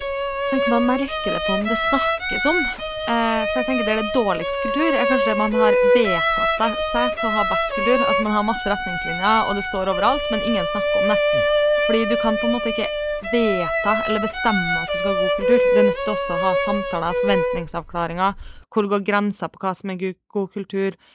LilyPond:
\new Staff \with { instrumentName = "violin" } { \time 4/4 \tempo 4 = 109 cis''2 dis''4 e''4 | fis''4 dis''2. | cis''2 b'4 e''4 | dis''4 e''4 cis''4 fis''4~ |
fis''2 d''2~ | d''1 | e''2 fis''4 d''4 | b'4 cis''2 b'4 | }